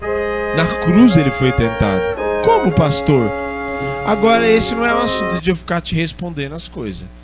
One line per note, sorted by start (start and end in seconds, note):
0.00 1.05 G#3
0.00 1.61 G#4
0.00 1.09 C5
0.00 1.09 D#5
1.05 1.59 C#4
1.05 2.16 C#5
1.05 1.61 F5
1.61 2.16 A#3
1.61 2.16 A#4
1.61 2.15 G5
2.16 2.70 G#3
2.16 2.69 D#4
2.16 2.69 C5
2.16 2.43 G#5
2.43 2.70 F#5
2.69 4.85 C#4
2.69 3.78 C#4
2.69 5.11 G#4
2.69 4.87 F5
3.80 4.32 C#3
4.32 4.57 F3
4.57 4.84 F#3
4.86 5.40 G#3
4.86 5.40 C4
4.86 5.40 D#5
5.11 5.38 F#4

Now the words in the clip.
Na cruz ele foi tentado. Como pastor? Agora esse não é o assunto de eu ficar te respondendo as coisas.